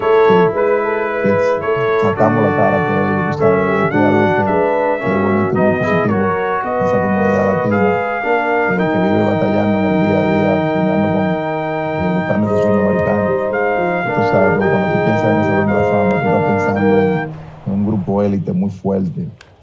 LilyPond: <<
  \new Staff \with { instrumentName = "trumpet" } { \time 4/4 \tempo 4 = 111 cis''4 b'2 cis''4 | d''2~ d''16 e''4 fis''8.~ | fis''16 e''2 dis''4 cis''8.~ | cis''16 dis''2 f''4.~ f''16~ |
f''16 g''2.~ g''8.~ | g''2. dis''4~ | dis''4 f''2 g''4~ | g''4 f''2 g''4 | }
  \new Staff \with { instrumentName = "horn" } { \time 4/4 a'4 b'8 a'8 b'4 a'4~ | a'2~ a'8. g'8 fis'8.~ | fis'16 b'4 fis'4. gis'8 ais'8.~ | ais'16 b'2. ais'8.~ |
ais'1~ | ais'2. c''4~ | c''2 ais'4. gis'8 | ais'8 g'8 c''4 ais'2 | }
  \new Staff \with { instrumentName = "trombone" } { \time 4/4 e'1 | fis'2~ fis'16 cis'4 d'8.~ | d'4~ d'16 cis'4 dis'8 e'8 fis'8.~ | fis'2~ fis'16 gis'4 d'8.~ |
d'16 dis'2.~ dis'8.~ | dis'1~ | dis'2 d'4 dis'4~ | dis'2 d'4 ais4 | }
  \new Staff \with { instrumentName = "tuba" } { \time 4/4 a4 gis2 a4 | d2~ d16 a4 d'8.~ | d'16 gis4 ais4 b4 fis8.~ | fis16 b4 ais4 gis4 ais8.~ |
ais16 dis'2 dis4.~ dis16~ | dis2. gis4~ | gis8 g8 gis8 f8 ais8 gis8 g8 f8 | dis4 gis4 ais4 dis4 | }
>>